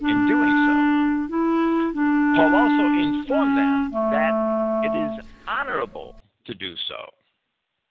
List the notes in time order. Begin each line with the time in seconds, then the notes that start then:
0.00 D4
1.28 E4
1.93 D4
3.26 C#4
3.90 A3